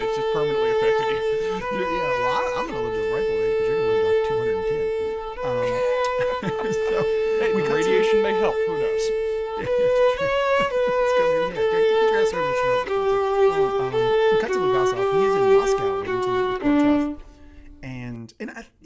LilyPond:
\new Staff \with { instrumentName = "violin" } { \time 4/4 \tempo 4 = 112 a'2. b'4~ | b'4 a'2.~ | a'2 b'2 | a'1~ |
a'2 b'4 cis''4 | b'4. a'4. b'4 | g'2 a'4 fis'4 | g'2 fis'4 d'4 | }